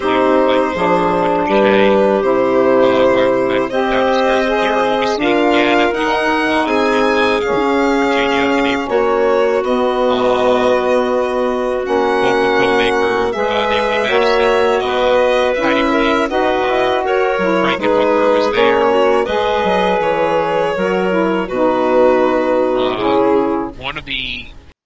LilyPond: <<
  \new Staff \with { instrumentName = "violin" } { \time 4/4 \tempo 4 = 81 c''2 b'4 c''4~ | c''4 dis''2 f''4 | fis''4 gis''4 f''2 | cis''4 dis''2. |
fis''2 e''2 | dis''4 e''4 dis''4 cis''4 | b'4 cis''4 dis''4 cis''4~ | cis''4 b'2 gis'4 | }
  \new Staff \with { instrumentName = "clarinet" } { \time 4/4 g'4 gis'4 g'2~ | g'4 c''2 ais'4~ | ais'4 gis'2. | fis'1~ |
fis'2 b'4 cis''4 | b'4. ais'8 b'4 ais'4 | gis'4. fis'8 b'2 | ais'4 fis'2 e'4 | }
  \new Staff \with { instrumentName = "saxophone" } { \time 4/4 dis'4 d'2 e'4~ | e'4 g'4 gis'4 f'4 | dis'2 cis'2~ | cis'4 b2. |
cis'2 gis'4 fis'4~ | fis'4 e'4 fis'4. e'8 | dis'4 cis'4 gis'2 | fis'8 e'8 dis'2 cis'4 | }
  \new Staff \with { instrumentName = "bassoon" } { \time 4/4 c'4 f4 g4 c4~ | c4 c'2 d'4 | dis'4 c'4 cis'2 | ais4 b2. |
ais2 gis4 ais4 | b4 cis'4 dis'8 e'8 fis'8 fis8 | gis4 ais4 gis8 fis8 e4 | fis4 b,2 cis4 | }
>>